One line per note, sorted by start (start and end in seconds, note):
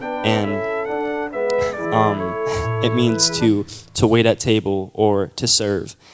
0.00 0.44 B3
0.00 0.43 D4
0.00 0.43 B4
0.00 0.43 G5
0.43 0.88 C#4
0.43 0.86 E4
0.43 1.30 A4
0.43 0.85 E5
0.85 1.30 D4
0.85 1.33 D4
0.85 1.29 F#5
1.32 1.77 G#3
1.32 1.76 B3
1.32 1.73 B4
1.32 1.72 E5
1.72 2.16 E3
1.72 3.38 E4
1.72 2.17 G#4
1.72 2.15 D5
2.16 2.60 A3
2.16 3.27 A4
2.16 3.05 C#5
2.63 3.06 A2
3.06 3.50 E3
3.06 3.50 B4
3.27 3.49 G#4
3.38 3.49 D4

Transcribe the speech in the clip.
And um, it means to, to wait at table or to serve.